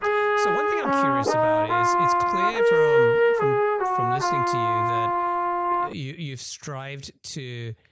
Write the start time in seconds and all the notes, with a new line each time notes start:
0.02 G#4
0.84 C#4
1.28 D#4
1.69 F4
2.55 A#4
3.39 G#4
3.79 F#4
4.21 F4